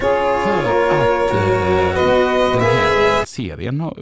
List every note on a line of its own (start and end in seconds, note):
0.00 0.63 C#4
0.00 1.29 F4
0.00 0.64 G#4
0.00 1.95 C#5
0.63 1.29 A#3
0.63 1.93 A#4
1.30 1.97 F#3
1.30 2.60 F#4
1.93 2.61 B3
1.93 3.24 B4
1.93 2.59 D#5
2.59 2.93 A#3
2.59 3.25 G#4
2.59 3.25 E5
2.93 3.25 G#3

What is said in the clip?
För att eh, den här serien,